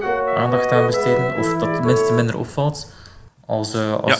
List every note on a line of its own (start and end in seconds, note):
0.00 0.49 A#3
0.00 0.92 F#4
0.00 0.45 C#5
0.00 0.23 F#5
0.26 0.48 E5
0.45 0.71 B3
0.45 1.35 B4
0.45 0.92 D#5
0.71 0.91 A3
0.91 1.14 G#3
0.91 1.35 B3
0.91 1.60 E5
1.15 1.36 F#3
1.35 1.81 E3
1.35 2.26 E4
1.35 1.59 A4
1.61 1.82 G#4
1.61 1.83 D5
1.82 2.28 A3
1.82 2.27 A4
1.82 2.28 C#5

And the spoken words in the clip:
aandacht aan besteden, of dat tenminste minder opvalt. Als, eh, als Ja.